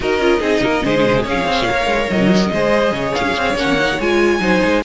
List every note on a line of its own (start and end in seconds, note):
0.00 0.19 D#4
0.00 0.20 F#4
0.00 0.40 A#4
0.00 1.26 D#5
0.19 0.40 C#4
0.19 0.39 F4
0.39 0.61 C4
0.39 0.81 D#4
0.39 0.61 G#4
0.61 0.82 A#3
0.61 0.84 A#4
0.84 1.25 G#3
0.84 1.68 G#4
0.84 1.23 C5
1.23 1.45 C#4
1.23 2.48 C#5
1.23 2.10 F5
1.45 1.66 C4
1.68 1.85 A#3
1.68 2.52 A#4
1.85 2.06 G#3
2.10 2.52 F#3
2.10 3.14 D#5
2.52 2.91 G#3
2.52 3.57 G#4
2.52 2.93 C5
2.91 3.12 C#3
2.91 4.40 C#5
3.14 3.36 C#4
3.14 3.56 F5
3.36 3.55 C4
3.55 3.97 A#3
3.55 3.78 C#4
3.55 4.00 F#5
3.79 4.00 D#4
3.99 4.39 G#3
3.99 4.40 F4
3.99 4.82 G#5
4.39 4.60 F#3
4.39 4.82 D#4
4.39 4.82 C5
4.64 4.82 G#3